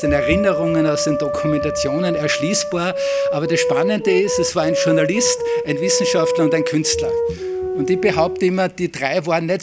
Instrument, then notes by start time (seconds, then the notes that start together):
horn
0.00 D5
2.84 C#5
3.41 B4
3.99 A4
4.23 B4
4.55 C#5
5.12 B4
5.37 A#4
5.65 B4
6.81 A#4
7.36 F#4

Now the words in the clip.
den Erinnerungen, aus den Dokumentationen erschließbar. Aber das Spannende ist, es war ein Journalist, ein Wissenschaftler und ein Künstler. Und ich behaupte immer, die drei waren nicht